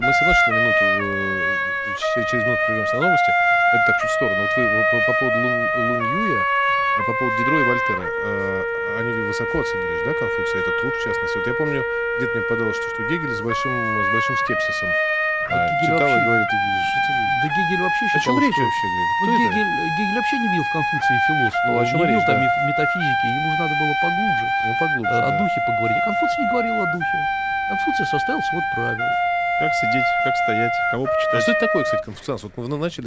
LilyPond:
\new Staff \with { instrumentName = "trumpet" } { \time 4/4 \tempo 4 = 60 f''8 dis''8 cis''4 dis''4 f''4 | dis''2 cis''4 c''4 | ais'1~ | ais'4. cis''4 dis''4 f''8~ |
f''8 g''4 gis''8. b''16 ais''4 gis''8~ | gis''4 g''8 f''4. g''4~ | g''4 f''2 g''4~ | g''4 f''2 dis''4 | }